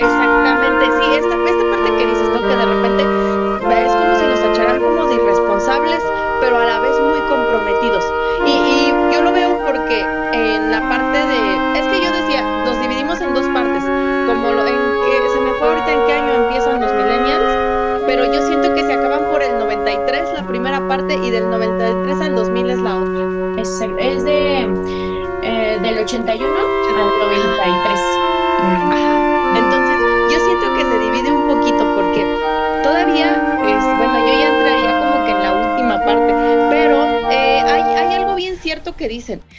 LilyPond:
<<
  \new Staff \with { instrumentName = "flute" } { \time 4/4 \tempo 4 = 50 ais'8 c''8 d''4 dis''4 f''8 dis''8 | d''4 dis''2 f''4 | g''2 gis''2~ | gis''4 fis''2 f''4~ |
f''4 ais''2.~ | ais''2. a''4~ | a''4 ais''2 g''4~ | g''4 f''2 g''4 | }
  \new Staff \with { instrumentName = "oboe" } { \time 4/4 f'4 ais'2 c''4 | ais'1~ | ais'4 c''2 cis''4~ | cis''2 dis''4 cis''4~ |
cis''1~ | cis''2 c''2 | d''2 ais'2 | c''2 ais'2 | }
  \new Staff \with { instrumentName = "clarinet" } { \time 4/4 d'8 dis'8 f'4 g'4 f'4~ | f'4 g'2 f'4 | dis'2. f'8 fis'8 | gis'4 ais'4 gis'2~ |
gis'4 fis'2.~ | fis'2 g'4 f'4~ | f'2. dis'4~ | dis'2 d'4 ais4 | }
  \new Staff \with { instrumentName = "bassoon" } { \time 4/4 ais4. a8 g4 a4 | ais4 dis2 d'4 | dis'4 c'4 gis4 cis'4~ | cis'8 b8 ais4 c'4 cis'4 |
cis4 fis2. | fis,4 f'4 e'4 f'8 e'8 | d'8 c'8 ais8 c'8 d'4 dis'8 d'8 | c'8 ais8 gis4 ais4 dis4 | }
>>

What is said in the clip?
Exactamente, sí, esta, esta parte que dices, ¿no? Que de repente es como si nos echaran como de irresponsables, pero a la vez muy comprometidos. Y, y yo lo veo porque en la parte de, es que yo decía, nos dividimos en dos partes, como lo, en que se me fue ahorita en qué año empiezan los millennials, pero yo siento que se acaban por el 93 la primera parte y del 93 al 2000 es la otra. Es, es de eh, del 81 al 93. Ajá. Entonces, yo siento que se divide un poquito porque Todavía, es, bueno, yo ya entraría como que en la última parte, pero eh, hay, hay algo bien cierto que dicen,